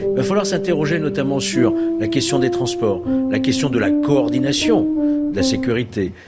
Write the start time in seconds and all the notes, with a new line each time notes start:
0.00 G3
1.52 E4
2.27 F4
3.05 C4
3.81 D4
4.60 D#4
4.95 D4
5.37 C4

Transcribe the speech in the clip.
Il va falloir s'interroger notamment sur la question des transports, la question de la coordination de la sécurité